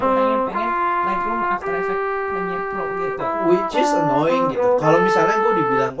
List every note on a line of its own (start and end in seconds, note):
0.00 0.51 C4
0.54 1.61 F4
1.61 3.19 G4
3.19 3.73 E4
3.73 4.26 D4
4.27 4.54 C4
4.55 4.82 B3
4.82 5.89 A4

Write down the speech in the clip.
orang yang pengen Lightroom, After Effects, Premiere Pro gitu. which is annoying gitu kalau misalnya gue dibilang